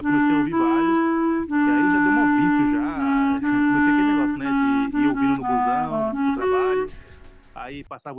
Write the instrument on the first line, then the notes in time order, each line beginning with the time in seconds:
clarinet
0.00 D4
0.48 E4
1.47 D4
2.93 C#4
3.40 D4
4.40 C#4
4.90 D4
5.12 C#4
5.39 B3
5.88 A3
6.12 C#4
6.37 F#4